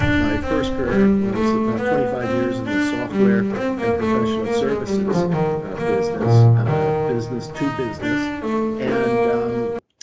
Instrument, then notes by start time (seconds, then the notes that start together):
double bass
0.00 D4
0.43 C4
0.90 G3
1.34 A3
1.77 B3
2.21 C4
2.65 D4
3.10 G3
3.56 C4
3.78 A#3
4.00 A3
4.44 A#3
4.66 G#3
4.86 G3
5.12 F3
5.33 D#3
5.78 A#3
6.23 A#2
6.67 D#3
7.55 D#4
8.01 D4
8.42 A3
8.90 A#3